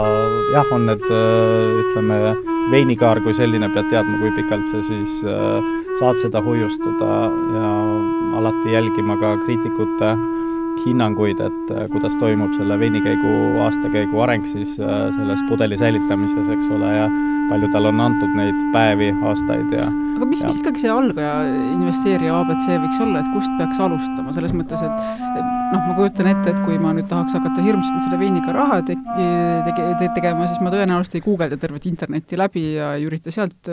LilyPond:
\new Staff \with { instrumentName = "clarinet" } { \time 4/4 \tempo 4 = 62 gis'4 fis'4. e'8 dis'4~ | dis'4. e'8 fis'8 dis'8 e'4~ | e'1~ | e'16 d'2. cis'8.~ |
cis'16 d'2.~ d'8.~ | d'2 c'2~ | c'4. a8 b4 g4 | c'2 ais2 | }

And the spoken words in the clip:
jah, on need äh, ütleme, veinikaar kui selline, pead teadma, kui pikalt sa siis äh, saad seda hoiustada ja alati jälgima ka kriitikute hinnanguid, et äh, kuidas toimub selle veinikäigu, aastakäigu areng siis selles pudeli säilitamises, eks ole, ja palju tal on antud neid päevi, aastaid ja aga mis, mis ikkagi see algaja investeerija abc võiks olla, et kust peaks alustama, selles mõttes, et noh, ma kujutan ette, et kui ma nüüd tahaks hakata hirmsasti selle veiniga raha te-, tege-, te-, tegema, siis ma tõenäoliselt ei guugelda tervet internetti läbi ja ei ürita sealt